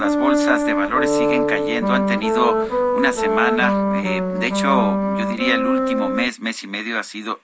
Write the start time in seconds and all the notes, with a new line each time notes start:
0.00 D4
0.92 D3
1.80 G3
2.21 A3
2.69 B3
3.15 A3
3.59 G3
4.03 F#3
4.49 G3
5.36 C4